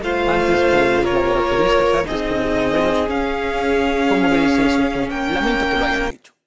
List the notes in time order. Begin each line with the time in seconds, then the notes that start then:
0.00 A3 F4 C5 F5
1.02 A#3 A#4 C#5
2.05 C4 D#4 G#4 D#5
3.07 C#4 F5
5.10 A#3 A#4 G5